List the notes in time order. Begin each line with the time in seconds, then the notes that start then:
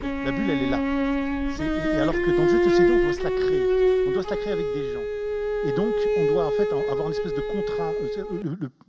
0.01 C#4
1.58 D#4
2.12 F4
3.18 F#4
4.23 G#4